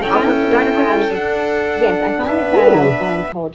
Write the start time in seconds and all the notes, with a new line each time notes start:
0.00 C#4 E4 A4 G5
1.10 D4 F#5
2.23 B3 B4 E5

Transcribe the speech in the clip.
I off of diet decided, Yes, I finally decided Ooh. I was going cold